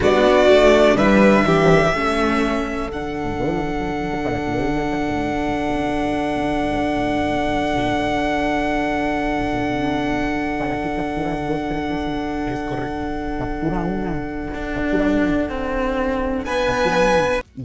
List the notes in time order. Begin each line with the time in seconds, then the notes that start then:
0.00 B3 D4 F#4 D5
0.48 A3
0.95 G3 B4 E5
1.44 E3 G4
1.92 A3 C#4 A4
2.87 D3 D4 F#5
14.54 D4
15.49 C4
16.44 B3 B4 G#5